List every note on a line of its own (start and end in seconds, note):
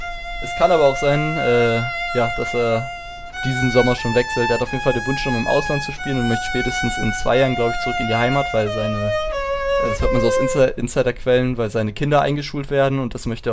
0.00 3.32 F5
3.32 3.97 F#5
3.97 4.64 A5
4.65 5.97 G#5
5.97 7.30 F#5
7.32 8.65 F5
8.65 9.32 D#5
9.32 9.98 C#5
9.98 10.65 C5